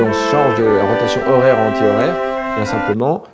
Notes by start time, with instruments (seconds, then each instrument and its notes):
0.00 cello A3, saxophone E4, trumpet A4, clarinet C5
0.60 cello B3, saxophone D4, trumpet G4, clarinet D5
1.20 cello C4, saxophone C4, clarinet E5
2.36 trumpet C5
2.64 saxophone D4, trumpet B4, clarinet F5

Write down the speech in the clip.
l'on change de la rotation horaire en anti-horaire vient simplement